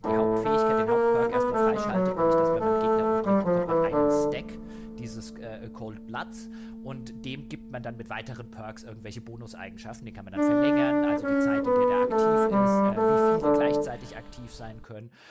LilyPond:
\new Staff \with { instrumentName = "bassoon" } { \time 4/4 \tempo 4 = 139 a,4 a4 ais4 b8 a8 | gis8 fis8 e4 a4. g8 | f8 e8 d4 a2~ | a1~ |
a1~ | a1 | d'2 cis'4 b4 | a4 g4 a4 d4 | }